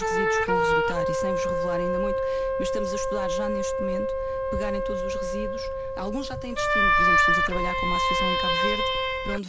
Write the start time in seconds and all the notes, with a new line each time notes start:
0.00 A4
0.46 A#4
0.93 C5
6.55 D5
7.50 C5